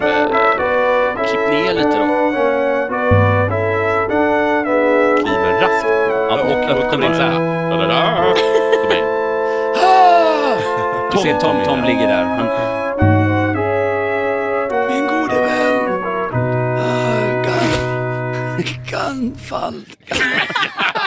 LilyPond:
<<
  \new Staff \with { instrumentName = "trumpet" } { \time 4/4 \tempo 4 = 103 fis''8 e''8 d''4 e''4 fis''4~ | fis''4 d''4 e''4 fis''4 | e''4 a''4 gis''8 fis''4. | gis''2 a''2~ |
a''2.~ a''16 gis''8.~ | gis''2~ gis''16 fis''4 e''8.~ | e''4~ e''16 fis''4 dis''4 cis''8. | b'1 | }
  \new Staff \with { instrumentName = "horn" } { \time 4/4 a'4 b'4 a'4. b'8 | cis''4 b'4 a'2 | gis'4 a'4 cis''4 b'4~ | b'2 c''2~ |
c''2.~ c''16 b'8.~ | b'16 dis''4 cis''4. c''8 cis''8.~ | cis''2~ cis''16 b'4~ b'16 ais'8 | fis'1 | }
  \new Staff \with { instrumentName = "trombone" } { \time 4/4 d'8 e'8 fis'4 e'4 d'4 | cis'4 fis'4 e'4 d'4 | b4 e'2 dis'4 | e'1~ |
e'2~ e'16 f'4 d'8.~ | d'16 dis'4 e'4 fis'4 gis'8.~ | gis'4~ gis'16 fis'2~ fis'16 e'8 | dis'1 | }
  \new Staff \with { instrumentName = "tuba" } { \time 4/4 d'8 cis'8 b4 cis'4 d'4 | ais4 b4 cis'4 d'4~ | d'4 cis'4 a4 b4 | e2 a2~ |
a2.~ a16 b8.~ | b16 c'4 cis'4 dis'4 cis'8.~ | cis'4~ cis'16 ais4 b4 fis8. | b,1 | }
>>